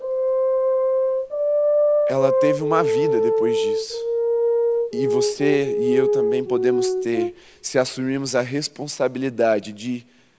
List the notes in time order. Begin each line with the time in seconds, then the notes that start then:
0.00 C5
1.30 D5
2.15 C5
2.58 A4
3.89 A#4
4.91 G#4
5.38 G4
5.60 G#4
6.45 F#4
7.11 F4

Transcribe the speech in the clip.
Ela teve uma vida depois disso. E você e eu também podemos ter, se assumirmos a responsabilidade de